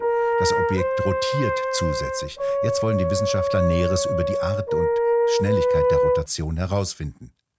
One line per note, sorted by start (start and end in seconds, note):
0.00 0.76 A#4
0.76 2.32 C5
2.36 4.67 C#5
4.67 5.45 A#4
5.45 6.23 B4